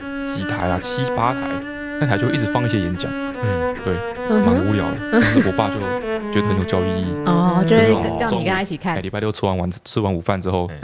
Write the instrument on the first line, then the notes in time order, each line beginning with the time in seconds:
cello
0.00 C#4
0.40 D4
0.60 C#4
0.81 B3
1.22 C#4
1.62 D4
2.95 C#4
3.34 B3
3.78 A#3
4.15 B3
4.56 C#4
4.97 D4
5.40 C#4
5.81 B3
6.01 A3
6.20 G#3
6.62 A3
7.04 D3
7.44 E3
7.83 A2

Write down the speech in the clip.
几台啊，七八台，那台就一直放一些演讲，嗯，对，蛮无聊的。但是我爸就觉得很有教育意义哦，就是叫你跟他一起看。礼拜六吃完晚吃完午饭之后，